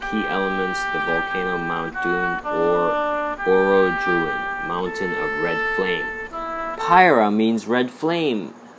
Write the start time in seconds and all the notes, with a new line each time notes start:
0.00 G4
1.93 F#4
2.43 D4
3.37 G4
4.85 A4
6.31 E4
6.77 A4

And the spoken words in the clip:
key elements the volcano Mount Doom or Orodruin, Mountain of Red Flame. Pyra means red flame.